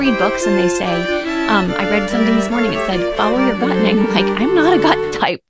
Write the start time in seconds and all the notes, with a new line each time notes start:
0.00 E4 G4 C5 G5
0.39 F4 A5
0.84 E4 G4 D5 G5
1.05 D4 F4
1.22 C#4 E4 E5 A5
1.67 D4 A4 D5 F5
2.08 G3 A#4 E5
2.49 A3 A4 C#5 F5
2.73 G4 E5
2.91 A#3 F4 D5
3.12 A3 F#4 C5
3.34 G3 G4 A#4
3.53 F#3 D4
3.59 A4
3.72 C5
3.97 G3 A#4
4.16 G4
4.38 D3 F#4 A4